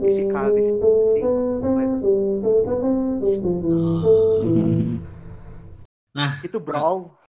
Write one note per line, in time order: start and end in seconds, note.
0.00 0.40 G3
0.40 0.80 G#3
0.80 1.21 A3
1.21 1.61 B3
1.62 2.02 C4
2.02 2.42 G3
2.43 2.63 A3
2.66 2.81 B3
2.81 3.21 C4
3.21 3.41 G3
3.43 3.61 F3
3.61 4.02 E3
4.02 4.43 A3
4.43 4.84 E3